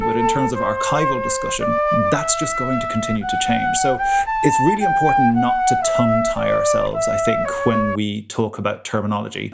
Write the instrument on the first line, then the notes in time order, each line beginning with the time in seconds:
flute
0.00 A4
0.54 C5
1.59 D5
2.12 E5
3.20 F#5
3.98 G5
4.25 A5
4.80 G5
5.33 F#5
5.82 E5
6.35 D5
6.93 E5
7.44 C#5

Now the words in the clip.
But in terms of archival discussion, that's just going to continue to change. So it's really important not to tongue tie ourselves, I think, when we talk about terminology.